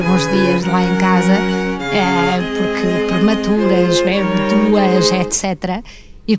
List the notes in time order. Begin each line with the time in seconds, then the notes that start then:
0.00 C#3 G#4 B4 G#5
0.32 F4
0.61 F#3 C#4 A#4 F#5
1.77 C#3 G#4 F5
2.37 G#3 C4 D#5
3.56 F4 C5
4.11 G3 D#4 A#4 C#5
4.70 G#3 G#4 C5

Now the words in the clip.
uns dias lá em casa, é, porque prematuras, bebe duas, etc. E